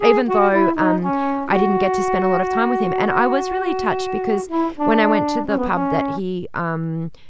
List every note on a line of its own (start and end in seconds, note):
0.00 0.23 G#4
0.26 0.50 F#4
0.50 0.74 E4
0.74 0.99 D#4
1.00 1.49 C#4
1.49 4.46 F#4
4.46 4.71 E4
4.75 5.46 D4
5.46 5.57 C#4
5.57 5.69 B3
5.71 6.19 C#4